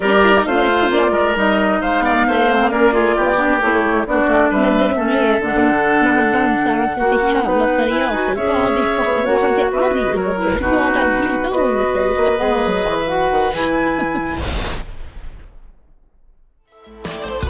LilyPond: <<
  \new Staff \with { instrumentName = "flute" } { \time 4/4 \tempo 4 = 133 d''4 f''4 d''4 dis''4 | f''2 d''2 | cis''4 d''4 e''2 | fis''1~ |
fis''4. gis''4 e''4.~ | e''8 fis''4 e''8 dis''8 cis''8 b'4~ | b'4. dis''2~ dis''8~ | dis''8. e''16 fis''4 gis''2 | }
  \new Staff \with { instrumentName = "oboe" } { \time 4/4 ais'4 c''4. ais'4. | c''8 d''8 c''4 ais'8 gis'8 g'4~ | g'4 fis'4 b'4 a'4~ | a'2.~ a'8 fis'8~ |
fis'8 b'2 cis''4.~ | cis''4. b'4 ais'4 fis'8~ | fis'4. b'2~ b'8~ | b'1 | }
  \new Staff \with { instrumentName = "clarinet" } { \time 4/4 g'4 f'2 dis'4~ | dis'4. c'8 cis'8 f'4 d'8 | e'4 d'2 cis'4 | d'2.~ d'8 fis'8 |
cis'8 dis'4 e'8 fis'8 gis'4.~ | gis'8 fis'2~ fis'8 e'8 dis'8~ | dis'4. fis'2 gis'8~ | gis'4 fis'4 e'2 | }
  \new Staff \with { instrumentName = "bassoon" } { \time 4/4 g4 a4 ais8 gis8 g4 | gis4 a4 ais4 b4 | a4 b8 a8 g4 a4 | d2.~ d8 ais8~ |
ais8 b4 e'8 dis'8 cis'4. | b8 ais4 b4 fis4 b,8~ | b,4. b4. ais8 gis8 | fis8 e4 dis8 e2 | }
>>